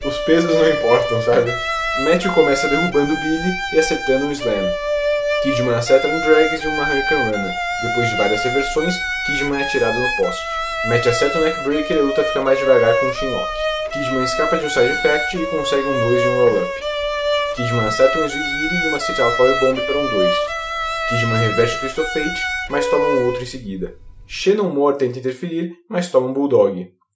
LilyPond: \new Staff \with { instrumentName = "violin" } { \time 4/4 \tempo 4 = 82 d''2 e''4 f''4 | g''2 d''2 | f''4 g''4 f''2 | fis''4 gis''4 e''2 |
dis''4 cis''4 dis''4 e''4 | fis''4 cis''2 d''4 | e''4 fis''4 e''4 d''4 | e''2 fis''4 b'4 | }